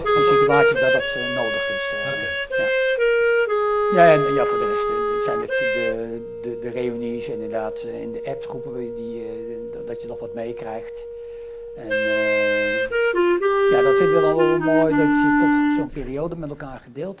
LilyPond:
\new Staff \with { instrumentName = "clarinet" } { \time 4/4 \tempo 4 = 121 gis'4 ais'8 c''8 cis''2~ | cis''4 c''4 ais'4 gis'4~ | gis'2. c''4 | ais'1~ |
ais'1~ | ais'1 | c''2 ais'8 f'8 g'4~ | g'4 f'8 dis'8 d'2 | }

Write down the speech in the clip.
grappig. situaties dat dat nodig is. Oké. Ja. Ja, en ja, voor de rest eh, zijn het de, de, de reunies en inderdaad eh, in de appsgroepen die, eh, dat- je nog wat meekrijgt. En ja, dat vind ik dan wel mooi dat je toch zo'n periode met elkaar gedeeld